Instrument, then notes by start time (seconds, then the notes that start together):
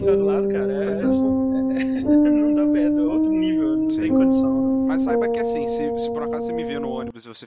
tuba
0.00 G3
1.01 C4
2.05 D4
3.06 D#4
4.09 C4
5.06 A#3